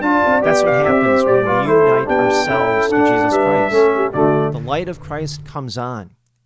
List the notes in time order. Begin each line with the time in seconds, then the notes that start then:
0.00 D4 F4 D5 A5
0.26 C4
0.41 B3 G4 G5
0.65 F5
0.84 C4 E5
1.04 C5
1.25 G3 D5
1.44 F4 B4
1.65 A3 E4 A4 C5
2.05 B3 D4 G4 G5
2.47 C#4 E4 A4
2.89 D4 F#5
3.30 G3 B4 E5
3.70 A3 C#4 A4
3.95 G4
4.12 D3 A3 F#4 D5